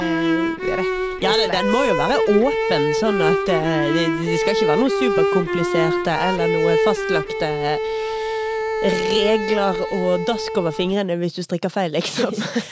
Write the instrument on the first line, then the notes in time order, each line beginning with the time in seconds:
violin
0.00 E4
0.58 F#4
1.21 A4
1.53 B4
2.12 A4
2.26 G4
2.44 A4
3.04 G4
3.47 F#4
3.63 E4
4.25 A4
4.86 G4
5.45 F4
6.10 A#4
6.37 A4
6.95 G4
7.26 A4